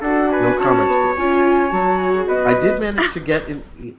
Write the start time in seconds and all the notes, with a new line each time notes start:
0.00 D4 F#4 A4 F#5
0.29 B4 G#5
0.58 C#4 C#5 A5
0.86 B3
1.16 C#4 F4 G#5
1.69 F#3 F#4 A5
1.98 G#5
2.14 G#4
2.27 B3 B4 D#5